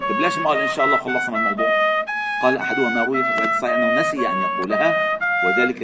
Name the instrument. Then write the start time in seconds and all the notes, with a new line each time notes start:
trumpet
0.00 C#5
0.52 D#5
0.78 E5
1.06 F#5
1.33 E5
1.57 D#5
2.06 G#5
2.59 F#5
3.12 E5
3.66 D#5
4.16 C#5
4.69 D#5
5.20 F5